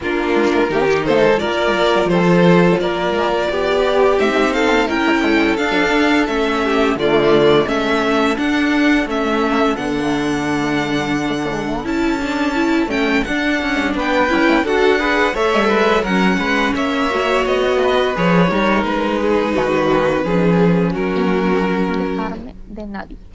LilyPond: <<
  \new Staff \with { instrumentName = "violin" } { \time 4/4 \tempo 4 = 86 ais'4. c''8 d''4 c''4 | d''2 e''8 f''8 g''4 | f''4 e''4 d''4 e''4 | fis''4 e''4 fis''2~ |
fis''4 a''4. g''8 fis''4 | g''4 fis''4 e''4 fis''4 | e''4 dis''4 cis''4 b'4~ | b'2 ais'2 | }
  \new Staff \with { instrumentName = "violin" } { \time 4/4 f'4 g'8 a'8 ais'4 a'4 | ais'4 g'4. a'8 ais'8 a'8~ | a'4. g'8 f'4 a'4~ | a'1~ |
a'1 | b'4 a'8 b'8 cis''8 b'8 ais'8 b'8 | cis''4. b'4 ais'4 gis'8 | fis'4 gis'4 fis'2 | }
  \new Staff \with { instrumentName = "viola" } { \time 4/4 d'4 dis'4 f'2~ | f'4. g'8 dis'4 e'4 | d'4 cis'4 a4 cis'4 | d'4 cis'4 d'2~ |
d'4 e'8 d'8 e'8 cis'8 d'4~ | d'8 e'8 fis'8 gis'8 a'4 cis'4~ | cis'8 fis'4. gis'8 dis'4.~ | dis'4 cis'2. | }
  \new Staff \with { instrumentName = "cello" } { \time 4/4 ais4 dis4 ais4 f4 | ais4 b4 c'4 cis'4 | d'4 a4 d4 a4 | d'4 a4 d2~ |
d4 cis'4. a8 d'8 cis'8 | b8 cis'8 d'4 a8 gis8 fis8 gis8 | ais4 b4 f8 g8 gis4 | dis4 f4 fis2 | }
>>